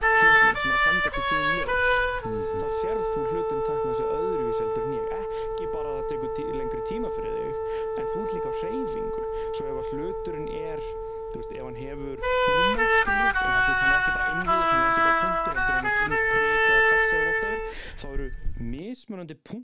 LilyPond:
\new Staff \with { instrumentName = "oboe" } { \time 4/4 \tempo 4 = 108 a'4 d''4 cis''4 b'4 | a'1~ | a'1~ | a'1~ |
a'1~ | a'2 b'4 a'8 g'8 | fis'2 e'2 | fis'8 gis'8 a'2. | }